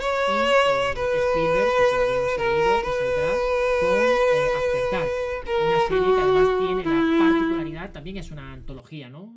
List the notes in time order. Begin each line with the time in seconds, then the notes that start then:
0.00 C#5
0.95 B4
2.37 A#4
2.83 B4
5.46 A#4
5.90 F#4
6.83 E4